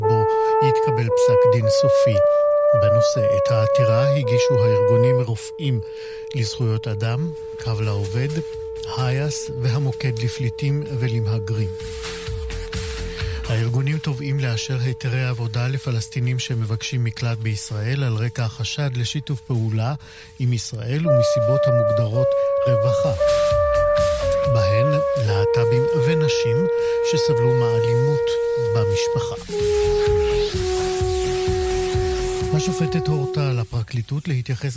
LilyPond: \new Staff \with { instrumentName = "horn" } { \time 4/4 \tempo 4 = 57 a'4 b'8 cis''8 d''4 cis''4 | b'4 a'2.~ | a'1~ | a'1~ |
a'1 | d''4 cis''4 d''4 cis''4 | ais'1 | gis'4 fis'2. | }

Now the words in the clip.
בו יתקבל פסק דין סופי. בנושא, את העתירה הגישו הארגונים רופאים לזכויות אדם, קו לעובד, היאס והמוקד לפליטים ולמהגרים. הארגונים תובעים לאשר היתרי עבודה לפלסטינים שמבקשים מקלט בישראל על רקע החשד לשיתוף פעולה עם ישראל ומסיבות המוגדרות רווחה. בהן להט"בים ונשים שסבלו מאלימות במשפחה. השופטת הורתה לפרקליטות להתייחס